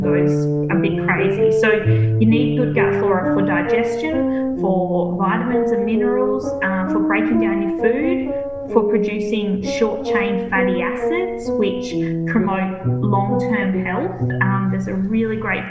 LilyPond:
\new Staff \with { instrumentName = "tuba" } { \time 4/4 \tempo 4 = 131 d4. e8 f8 g8 a4 | a,4 d4 g4 d'4 | ais4 c'4 f2 | ais4 gis4 cis'4 dis'4 |
e'4 ais8 c'8 cis'4 gis4~ | gis4 cis'4 ais4 b4 | ais4 b4 e4 fis4 | b,4 b4 fis4 b,4 | }